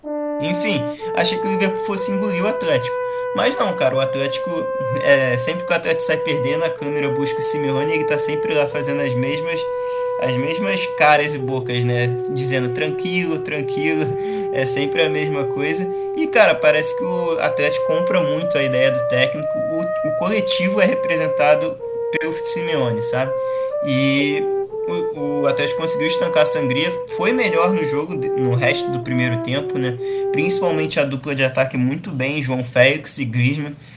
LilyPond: \new Staff \with { instrumentName = "horn" } { \time 4/4 \tempo 4 = 62 d'4 a'4 b'2 | c''2 b'4 a'4~ | a'4 b'2~ b'8 a'16 g'16 | fis'2 g'2~ |
g'4 b'4 c''4 d''4 | dis''4 c''4. ais'4. | c''8 d''8 g'8 a'8 b'2 | a'4 g'8 f'8 e'8 fis'8 g'4 | }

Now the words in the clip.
Enfim, achei que o Liverpool fosse engolir o Atlético. Mas não, cara, o Atlético, é, sempre que o Atlético sai perdendo, a câmera busca o Simeone e ele tá sempre lá fazendo as mesmas as mesmas caras e bocas, né? Dizendo tranquilo, tranquilo, é sempre a mesma coisa. E, cara, parece que o Atlético compra muito a ideia do técnico. O, o coletivo é representado pelo Simeone, sabe? E o, o Atlético conseguiu estancar a sangria, foi melhor no jogo, no resto do primeiro tempo, né? Principalmente a dupla de ataque muito bem, João Félix e Griezmann.